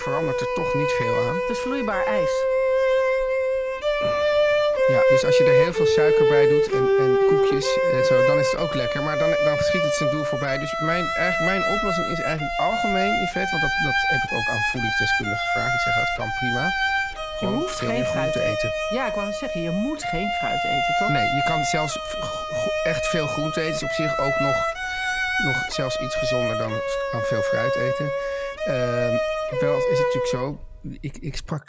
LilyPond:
\new Staff \with { instrumentName = "violin" } { \time 4/4 \tempo 4 = 63 b'2 c''2 | d''4 c''8 b'8 a'4 g'4 | c''4 d''2 e''4~ | e''4 f''4 g''4 gis''8 g''8 |
f''4 g''4 dis''2~ | dis''4 f''2 dis''4~ | dis''4 e''4 fis''4 dis''4 | cis''2 dis''4 b'4 | }